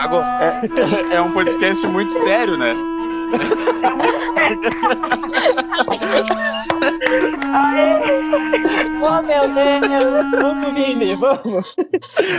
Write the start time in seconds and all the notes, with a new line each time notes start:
0.00 B3
0.67 E4
5.97 A3
6.65 E4
7.01 D#4
7.34 C#4
7.98 D#4
9.35 C#4